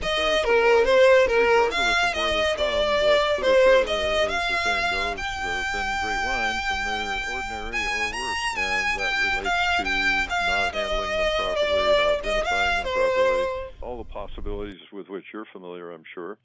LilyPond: \new Staff \with { instrumentName = "violin" } { \time 4/4 \tempo 4 = 140 dis''4 ais'4 c''4 ais'4 | f''4 dis''4 d''2 | c''4 dis''4 f''2 | g''1~ |
g''2 gis''4 ais''4 | gis''4 g''4 f''4 g''4 | f''4 dis''2 d''4~ | d''8 dis''8 f''4 c''2 | }